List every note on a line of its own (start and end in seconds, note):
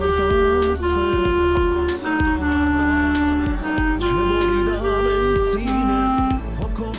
0.00 0.79 G4
0.79 1.99 F4
2.00 2.38 D#4
2.38 3.58 D4
3.59 3.98 D#4
3.98 4.78 F4
4.80 5.60 G4
5.61 6.40 C4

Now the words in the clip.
արտասվել Չէ որ իրար ենք սիրել Հոգով